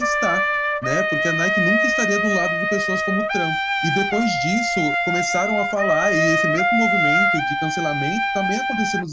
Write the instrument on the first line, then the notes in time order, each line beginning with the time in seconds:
trumpet
0.00 D5
0.82 D#5
3.29 G5
4.11 F5
5.77 D#5
6.57 F5
7.37 G5